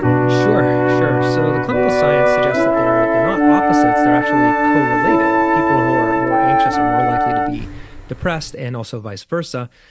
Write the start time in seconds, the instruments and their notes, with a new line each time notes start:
0.00 tuba B2, saxophone D4, trumpet F#4, flute B4
1.68 tuba B3, saxophone F#4, trumpet B4, flute D5
2.50 tuba C#4, saxophone E4, flute E5
2.74 trumpet A4
3.34 tuba D4, flute F#5
3.40 saxophone D4
4.19 flute A5
5.02 tuba C#4, saxophone E4
6.29 flute G5
6.66 saxophone D4, tuba D4, flute F#5